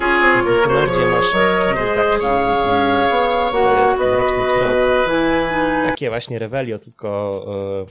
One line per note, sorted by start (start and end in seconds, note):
0.00 0.20 C#4
0.00 0.62 F4
0.00 0.43 G#4
0.00 1.31 C#5
0.20 0.42 C4
0.45 0.85 A#3
0.45 0.67 A#4
0.66 0.88 F#4
0.66 0.87 C5
0.85 1.29 F3
0.85 1.32 G#4
0.85 1.75 C#5
1.31 1.76 F#3
1.31 1.76 A#4
1.31 2.20 D#5
1.75 2.21 G#3
1.75 3.52 G#4
1.75 2.19 C5
2.19 2.65 C#3
2.19 3.95 C#5
2.19 3.52 F5
2.65 3.09 C#4
3.09 3.51 B3
3.51 3.95 A#3
3.51 5.06 F#4
3.51 3.96 F#5
3.96 4.62 B3
3.96 5.95 B4
3.96 5.07 D#5
4.62 5.05 B2
5.05 5.93 E3
5.05 5.49 E4
5.05 5.95 G#5
5.49 5.93 D#4